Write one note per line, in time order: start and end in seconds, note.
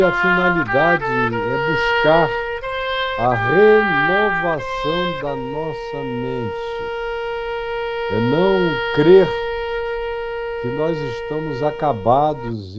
0.00 0.65 F4
0.66 0.99 G4
1.00 1.31 A4
1.31 2.62 A#4
2.62 3.28 C5
3.30 4.57 G4
4.57 5.23 C5
5.26 12.51 A#4